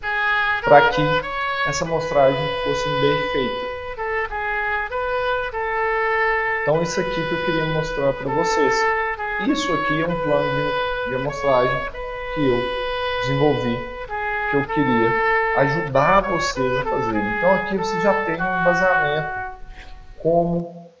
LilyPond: \new Staff \with { instrumentName = "oboe" } { \time 4/4 \tempo 4 = 98 gis'4 ais'8 b'8 cis''4 b'4~ | b'2~ b'8 a'8 gis'4 | b'4 a'2 b'4~ | b'4. a'4. gis'8 cis''8~ |
cis''8 b'2 cis''4 b'8~ | b'2. gis'4 | a'2 d''8 cis''8 b'8 a'8 | gis'4 a'4 fis'2 | }